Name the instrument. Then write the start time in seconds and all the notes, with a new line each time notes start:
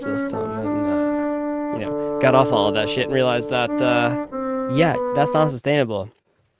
bassoon
0.00 C#4
0.31 A3
0.61 D4
1.81 D3
3.66 D4
4.31 C4
4.90 B3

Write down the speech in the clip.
system and uh, you know got off all of that shit and realized that uh, yeah, that's not sustainable.